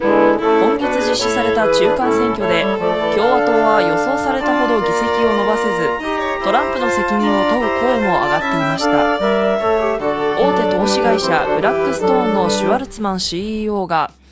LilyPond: <<
  \new Staff \with { instrumentName = "clarinet" } { \time 4/4 \tempo 4 = 150 e'4 a'4 b'4 cis''4 | b'4 a'4 cis''4 d''4 | f''2. a''4 | ais''1~ |
ais''4 a''4 ais''2 | a''4. g''8 f''4 e''4~ | e''4 d''2 b'4 | c''4 b'4 a'4 b'4 | }
  \new Staff \with { instrumentName = "violin" } { \time 4/4 b4 e'4 fis'8 gis'8 a'4 | gis'4 e'4 a'2~ | a'2. d''4~ | d''2. dis''8 cis''8 |
c''2 d''4 c''4~ | c''8 d''8 e''4 d''2 | cis''4 a'2 g'4~ | g'8 fis'8 g'4 a'4. g'8 | }
  \new Staff \with { instrumentName = "trombone" } { \time 4/4 gis4 a4 d'4 e'4~ | e'8 d'8 cis'4 e'4 a4 | d'2. f'4~ | f'2. g'4~ |
g'4 f'2 g'4 | f'4 e'4 a'4 ais'4 | a'8 g'8 fis'4 d'2 | c'8 d'8 e'4 d'2 | }
  \new Staff \with { instrumentName = "bassoon" } { \time 4/4 d4 cis4 b,4 a,4 | e4 a,4 a8 g8 f8 e8 | d2. d'4 | ais2. dis'4 |
e'4 f'4 d'4 e'4 | f'4 cis'4 d'4 g4 | a4 d4 fis4 g8 fis8 | e8 d8 e4 fis4 g4 | }
>>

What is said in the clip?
今月実施された中間選挙で共和党は予想されたほど議席を伸ばせずトランプの責任を問う声も上がっていました。大手投資会社ブラックストーンのシュワルツマン CEO が